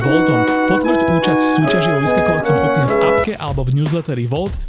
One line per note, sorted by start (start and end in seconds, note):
0.00 0.83 D#4
0.00 0.81 F#4
0.00 1.60 B4
0.00 0.81 F#5
0.83 1.21 E4
0.83 1.22 E4
0.83 2.44 G#5
1.21 1.62 D#4
1.21 1.62 F#4
1.60 2.04 C#4
1.60 2.40 G#4
1.60 2.01 E5
2.03 2.43 B3
2.03 2.44 D#5
2.40 2.84 A#3
2.40 3.21 C#4
2.40 2.84 F#5
2.49 2.87 C#5
2.87 3.24 G#3
2.87 3.24 B4
2.87 3.24 E5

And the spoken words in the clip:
Voltom. Potvrď účasť v súťaži vo vyskakovacom okne v apke alebo v newsletteri Volt.